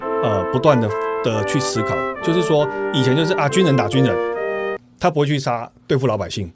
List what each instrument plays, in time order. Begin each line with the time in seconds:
0.00 tuba A3, trombone C4, horn E4, trumpet A4
0.64 trombone D4, trumpet B4
0.84 trombone E4, horn A4, trumpet C5
1.29 tuba B3, trombone D4, horn G4, trumpet D5
1.74 tuba C4, trombone C4, trumpet E5
2.14 tuba F#3, trombone A3, horn A4, trumpet D5
2.58 tuba G3, trombone D4, horn G4, trumpet A#4
3.47 tuba A3, trombone C4, horn F4, trumpet C5
3.91 tuba A#3, trombone A#3, trumpet D5
4.34 tuba G3, horn G4, trumpet D#5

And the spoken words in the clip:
呃，不断的的去思考，就是说，以前就是啊，军人打军人，他不会去杀对付老百姓。